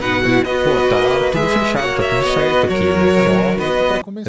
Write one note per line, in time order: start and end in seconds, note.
0.00 0.45 B2
0.00 0.23 D#4
0.00 0.22 B4
0.00 0.44 F#5
0.22 0.46 E4
0.22 0.44 F#4
0.44 0.89 B3
0.44 1.34 F#4
0.44 1.79 B4
0.44 1.33 D#5
0.89 1.33 A#3
1.34 1.79 G#3
1.34 1.78 G#4
1.34 1.75 E5
1.75 2.23 A#3
1.75 4.02 F#4
1.75 2.45 C#5
1.75 1.98 F#5
2.01 2.23 E5
2.23 2.67 B3
2.23 2.68 D#5
2.45 2.67 B4
2.68 3.58 F#3
2.68 3.58 A#4
2.68 3.57 C#5
3.58 4.02 B3
3.58 4.02 B4
3.58 4.02 D#5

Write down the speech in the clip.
Falei, pô, tá tudo fechado, tá tudo certo aqui, é Tá só no jeito para começar.